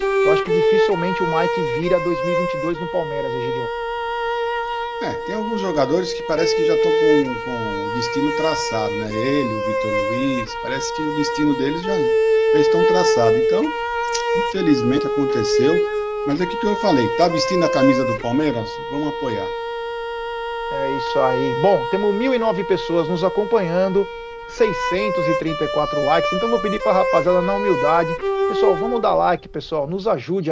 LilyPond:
\new Staff \with { instrumentName = "violin" } { \time 4/4 \tempo 4 = 66 g'8 a'8 ais'4 c''4 ais'4~ | ais'2. a'4 | ais'2 c''4. ais'8~ | ais'4 a'2 ais'4 |
gis'2 ais'4 c''4 | ais'1~ | ais'2. b'8 c''8 | d''4. c''8 b'4 g'4 | }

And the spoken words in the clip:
Eu acho que dificilmente o Mike vira 2022 no Palmeiras, Egidio. É, tem alguns jogadores que parece que já estão com, com destino traçado, né? Ele, o Vitor Luiz, parece que o destino deles já, já estão traçado. Então, infelizmente aconteceu. Mas é o que eu falei, tá vestindo a camisa do Palmeiras? Vamos apoiar. É isso aí. Bom, temos 1.009 pessoas nos acompanhando. 634 likes. Então vou pedir para a rapaziada na humildade, pessoal, vamos dar like, pessoal, nos ajude